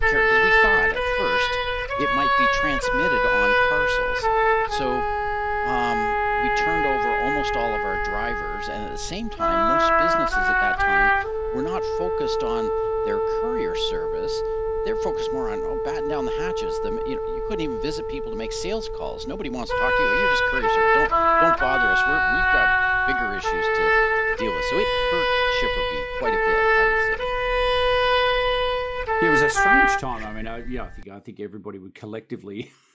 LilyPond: \new Staff \with { instrumentName = "oboe" } { \time 4/4 \tempo 4 = 64 a'4 b'4 cis''4 b'4~ | b'8 a'8 gis'2.~ | gis'2 e'4 fis'8 g'8 | a'1~ |
a'1~ | a'4 b'4 a'8 e'8 fis'4~ | fis'4 a'4 b'2 | a'4 b'2 a'8 g'8 | }